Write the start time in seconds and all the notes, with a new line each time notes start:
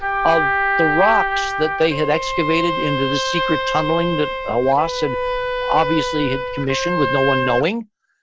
0.00 G4
1.89 C5
4.76 B4
6.68 C5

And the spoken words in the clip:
of the rocks that they had excavated into the secret tunneling that Hawass had obviously had commissioned with no one knowing.